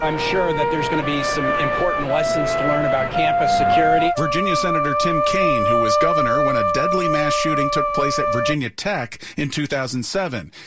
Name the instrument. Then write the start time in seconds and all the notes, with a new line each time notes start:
flute
0.00 A#4
1.01 D5
2.06 E5
3.12 F5
4.15 D5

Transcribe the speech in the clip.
I'm sure that there's going to be some important lessons to learn about campus security. Virginia Senator Tim Kaine, who was governor when a deadly mass shooting took place at Virginia Tech in 2007.